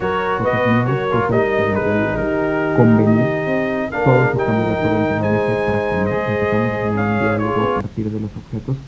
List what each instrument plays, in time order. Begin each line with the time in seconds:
0.00 tuba F#3, trombone F#4, horn A#4, trumpet C#5
0.40 tuba B3, horn B4, trumpet D#5
0.85 tuba F#3, horn A#4, trumpet C#5
1.11 trombone F4
1.31 tuba G3, trombone D#4, trumpet D#5
1.74 tuba G#3, trumpet B4
1.86 horn G#4
2.16 tuba D#3, horn G4, trumpet A#4
3.05 trumpet D#5
3.46 tuba C4
3.89 tuba A#3, trombone D4, horn A#4, trumpet F5
4.14 tuba G#3
4.33 tuba G3, trombone D#4, trumpet G5
4.55 tuba F3
4.79 tuba D#3
5.20 tuba G#3, horn C5, trumpet G#5
6.05 trombone G#4, trumpet D#5
6.94 tuba C#4, horn C#5, trumpet F5
7.38 trombone F4, horn G#4, trumpet C#5
7.60 tuba B3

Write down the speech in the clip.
cosas mías, cosas de la realidad, convenir. Todos estamos de acuerdo en que la mesa es para comer. Empezamos a generar un diálogo a partir de los objetos.